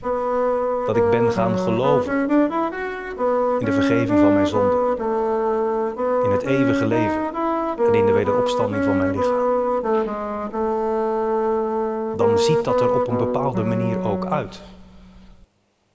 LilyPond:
\new Staff \with { instrumentName = "bassoon" } { \time 4/4 \tempo 4 = 133 b2 ais4 fis4 | b8 cis'8 d'8 e'8 fis'4 b4 | cis'4 d'4 b4 a4~ | a4~ a16 b4 cis'4 dis'8.~ |
dis'16 e'4 ais4 b4 cis'8.~ | cis'16 b4. a8 gis4 a8.~ | a2. ais4 | b4 b,4 fis2 | }